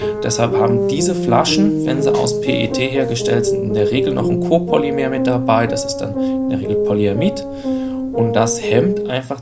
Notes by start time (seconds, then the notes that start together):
0.00 G#3
0.49 G3
0.97 F3
1.47 D#3
1.96 G#3
2.45 C#4
2.70 C4
2.95 A#3
3.18 G#3
3.43 G3
3.68 G#3
3.93 G3
4.20 F3
4.67 A#3
5.15 C4
5.66 C#4
6.13 C4
6.63 G#3
7.14 C#4
7.63 C4
8.13 A#3
8.61 G#3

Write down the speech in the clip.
Deshalb haben diese Flaschen, wenn sie aus PET hergestellt sind, in der Regel noch ein Copolymer mit dabei, das ist dann in der Regel Polyamid. Und das hemmt einfach